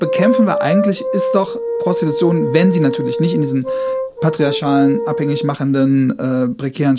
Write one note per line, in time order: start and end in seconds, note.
0.00 0.47 C5
0.47 0.94 D5
0.95 1.42 C5
1.43 3.63 A#4
3.63 4.10 C5
4.16 4.38 A#4
4.38 4.62 A4
4.62 5.56 A#4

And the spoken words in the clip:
bekämpfen wir eigentlich, ist doch Prostitution, wenn sie natürlich nicht in diesen patriarchalen, abhängig machenden, äh, prekären